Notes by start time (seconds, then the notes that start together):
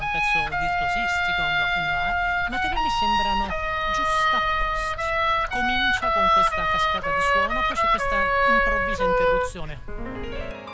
0.00 G#5
0.51 F5
2.51 F#5
2.75 A#5
3.49 D#5
4.97 E5
5.50 F#5
6.01 E5
6.50 D#5
7.02 C#5
7.49 D#5
7.76 E5
7.98 C#5
8.98 B4